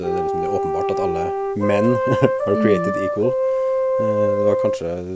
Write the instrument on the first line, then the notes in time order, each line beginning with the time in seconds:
horn
0.01 G4
1.59 C5
2.39 D5
3.21 C5